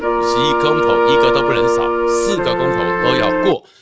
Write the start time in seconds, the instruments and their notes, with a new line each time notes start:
0.00 bassoon A#3, clarinet F4, oboe A#4, flute D5
2.34 bassoon F3, oboe A4, flute C5
2.97 clarinet D#4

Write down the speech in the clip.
十一公投一个都不能少，四个公投都要过，